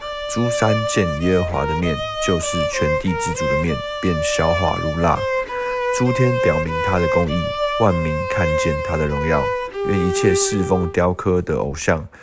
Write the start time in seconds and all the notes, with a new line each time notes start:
0.00 D5
1.20 D#5
1.53 A#4
1.82 D#5
2.42 D5
2.72 C5
3.06 A#4
3.35 C5
3.67 D5
5.15 C5
5.48 B4
6.05 C5
6.67 B4
6.96 C5
7.28 D5
7.88 C5
9.09 B4
9.72 G4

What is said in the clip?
诸山见耶和华的面，就是全地之主的面，便消化如蜡。诸天表明他的公义，万民看见他的荣耀。愿一切侍奉雕刻的偶像，